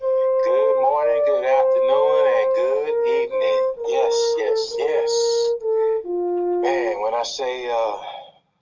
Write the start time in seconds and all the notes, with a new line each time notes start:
0.00 C5
0.99 D5
1.45 C5
2.84 A#4
3.30 C5
3.77 A#4
4.44 A4
4.70 A#4
5.60 A4
6.04 F4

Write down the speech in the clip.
Good morning, good afternoon, and good evening. Yes, yes, yes. Man, when I say uh,